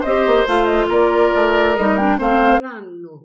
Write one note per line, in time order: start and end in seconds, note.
0.00 0.26 C4
0.00 0.47 G4
0.00 0.86 C5
0.00 0.45 D#5
0.26 0.46 A#3
0.46 0.88 A3
0.46 1.75 F4
0.46 0.65 F5
0.65 0.86 D#5
0.88 1.31 A#3
0.88 2.16 A#4
0.88 1.76 D5
1.34 1.77 A3
1.76 2.19 G3
1.76 1.99 D#4
1.76 1.96 D#5
1.96 2.18 D4
1.96 2.18 G5
2.18 2.60 A3
2.18 2.60 C4
2.18 2.60 C5
2.18 2.60 F5